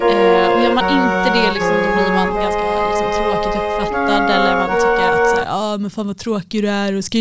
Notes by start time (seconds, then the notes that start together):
0.00 A#3 F4 A#4 C#5
0.42 C5
0.75 F#3 A#4 C#5 F#5
1.53 F3 G#4 G#5
1.93 F#3
2.31 G#3 C5 D#5
3.90 C#4 C#5 F5
4.28 C4
4.65 A#3 A#4 F#5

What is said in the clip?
Eh, och gör man inte det liksom, då blir man ganska liksom, tråkigt uppfattad eller man tycker att så här, ah, men fan vad tråkig du är och ska du